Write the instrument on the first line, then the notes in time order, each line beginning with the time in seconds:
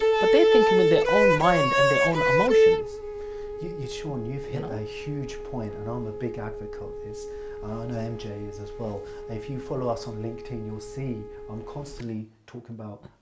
violin
0.00 A4
1.04 B4
1.41 C#5
2.14 B4
2.48 A4
2.80 G#4